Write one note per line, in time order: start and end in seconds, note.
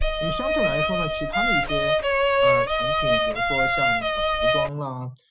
0.01 1.32 D#5
1.32 1.65 F5
1.68 2.02 D#5
2.02 2.66 C#5
2.66 3.33 D#5
3.35 4.01 F5
4.01 4.68 D#5